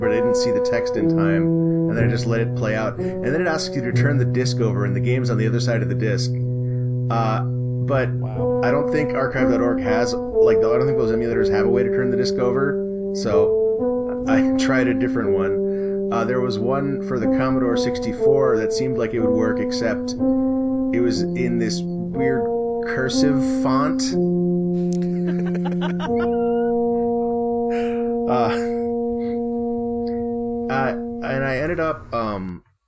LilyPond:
\new Staff \with { instrumentName = "tuba" } { \time 4/4 \tempo 4 = 61 b4 e4 b,4 fis4 | b,1~ | b,8 b4 c'8 b8 a4 g8~ | g4. a8 b8 c'4 g8~ |
g4. c'8 b8 a4 b8~ | b8 c'4 f4 ais4 c'8~ | c'8 f2 ais4.~ | ais1 | }